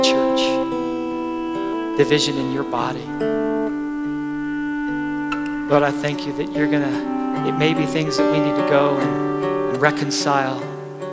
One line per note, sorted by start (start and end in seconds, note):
0.00 3.00 E4
3.00 7.00 D4
7.00 8.00 C4
8.02 10.00 G4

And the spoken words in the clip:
church, division in your body. Lord, I thank you that you're going to, it may be things that we need to go and, and reconcile.